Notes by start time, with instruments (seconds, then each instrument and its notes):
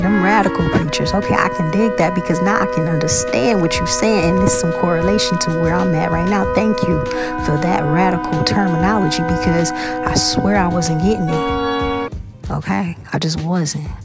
0.00 bassoon C#4, clarinet E4, oboe G#4, flute C#5
0.43 oboe A#4
0.82 bassoon B3, clarinet F#4, oboe B4, flute D#5
7.07 clarinet D#4, flute F#5
11.26 bassoon A#3, clarinet C#4, oboe C#5